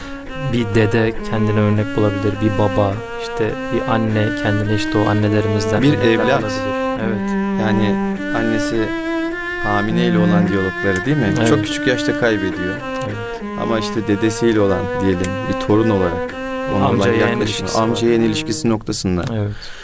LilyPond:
\new Staff \with { instrumentName = "cello" } { \time 4/4 \tempo 4 = 103 cis'8 c'8 ais4 gis4 cis'4 | c'4 ais4 c'4 d'4 | dis'4 a4 b4 c'4 | g2 d'4 e'4 |
f'4 f4 f'4 dis'4 | d'4 dis'8 d'8 c'8 ais8 gis4 | ais4 b4 c'4 b4 | c'4 gis4 ais4 dis4 | }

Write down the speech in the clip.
bir dede kendine örnek bulabilir, bir baba, işte bir anne kendine işte o annelerimizden bir evlat bulabilir. Evet. Yani annesi Amine ile olan diyalogları değil mi? Evet. Çok küçük yaşta kaybediyor. Evet. Ama işte dedesiyle olan diyelim bir torun olarak ona olan yaklaşımı, amca yeğen ilişkisi noktasında. Evet.